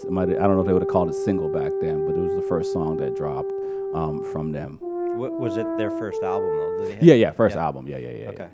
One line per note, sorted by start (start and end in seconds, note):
0.00 4.78 G4
4.81 5.23 F4
5.23 6.09 E4
6.09 6.96 A4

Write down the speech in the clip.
Might I don't know if they would have called it single back then, but it was the first song that dropped um, from them. W- was it their first album though? Did they have- Yeah, yeah, first album. Yeah, yeah, yeah, Okay.